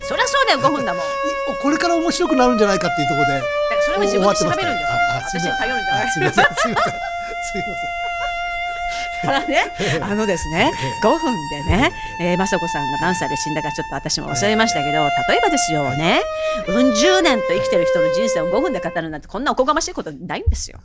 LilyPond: \new Staff \with { instrumentName = "violin" } { \time 4/4 \tempo 4 = 101 cis''2.~ cis''8. dis''16~ | dis''8. f''4 d''4 dis''4 f''16~ | f''8. g''2 f''4~ f''16~ | f''1~ |
f''4 ais''2. | a''1 | f''2. dis''4 | d''4 c''2. | }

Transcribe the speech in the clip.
そりゃそうだよ5分だもん。いこれから面白くなるんじゃないかっていうところでだからそれは自分で調べるんだよ終わってましたねそんな私に頼るんじゃない。あすみません。すみません。すみません。ただね、 あのですねええ、5分でね、えー、雅子さんが何歳で死んだかちょっと私も忘れましたけど、例えばですよね、うん十年と生きてる人の人生を5分で語るなんてこんなおこがましいことないんですよ。